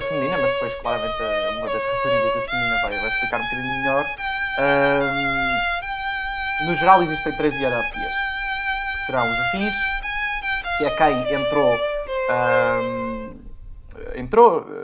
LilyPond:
\new Staff \with { instrumentName = "violin" } { \time 4/4 \tempo 4 = 144 cis''2 dis''2 | cis''2 f''4 g''4 | gis''2 g''2 | f''2 g''2~ |
g''2 gis''4 g''4~ | g''2 f''4 g''4 | gis''4 g''8 f''8 dis''4 d''4~ | d''4 c''2. | }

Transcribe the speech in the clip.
feminina, mas depois, claramente, uma das raparigas da feminina vai, vai explicar um bocadinho melhor. Uh, no geral, existem três hierarquias, que serão os afins, que é quem entrou, um, entrou,